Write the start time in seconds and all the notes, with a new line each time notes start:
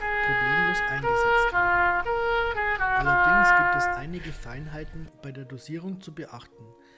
0.00 G#4
1.02 A#4
1.52 F4
2.05 A#4
2.55 G#4
2.78 F#4
3.03 F4